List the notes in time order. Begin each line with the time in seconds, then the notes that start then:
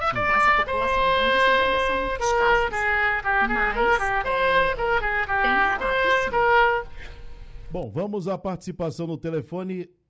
0.00 E5
0.14 D5
0.66 C5
2.19 A#4
2.71 G#4
3.24 G4
3.48 G#4
3.75 A#4
3.99 G4
4.24 C5
4.77 A#4
5.01 G#4
5.27 G4
5.80 C5
6.32 A#4